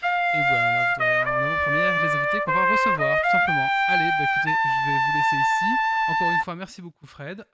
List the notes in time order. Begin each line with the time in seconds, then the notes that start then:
0.02 F5
0.99 D#5
1.25 D5
2.47 C5
2.98 D#5
3.23 F5
3.47 G5
4.46 A5